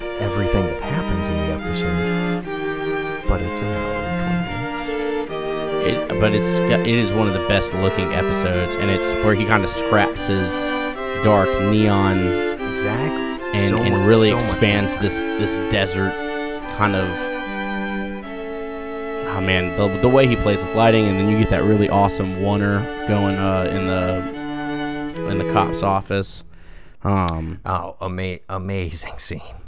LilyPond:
<<
  \new Staff \with { instrumentName = "violin" } { \time 4/4 \tempo 4 = 74 d''4 dis''4 f''4 g''4 | f''2~ f''8 dis''8 d''8 c''8~ | c''8 d''4 e''4 f''4 d''8~ | d''8 g''4 e''4 f''4 g''8 |
ais''8 a''4 g''2 fis''8~ | fis''8 g''2 e''4.~ | e''1 | fis''4 e''4 fis''4 b'4 | }
  \new Staff \with { instrumentName = "violin" } { \time 4/4 ais'2 gis'4 g'4 | c''4. ais'8 a'8 g'4 a'8~ | a'8 ais'2 c''4 ais'8~ | ais'8 d''4 c''4 ais'8 a'8 g'8~ |
g'8 c''2 a'4.~ | a'8 b'2 a'4.~ | a'1~ | a'2. gis'4 | }
  \new Staff \with { instrumentName = "viola" } { \time 4/4 f'4 dis'4. d'8 dis'4~ | dis'4. d'4 ais4 f'8~ | f'4. g'4 f'4. | e'8 d'4 g'4 f'4 c'8~ |
c'8 f'4 dis'8 d'8 e'4 d'8~ | d'2~ d'8 cis'4.~ | cis'1 | d'4 cis'4 d'4 e'4 | }
  \new Staff \with { instrumentName = "cello" } { \time 4/4 ais4 g4 f4 dis4 | gis4 f8 ais4 dis4 f8~ | f8 ais4 a8 g8 a4 ais8~ | ais8 b4 c'4 d'4 e'8~ |
e'8 f'4 c'4 cis'4 d'8~ | d'8 b4 g4 a4.~ | a1 | d'4 a4 d4 e4 | }
>>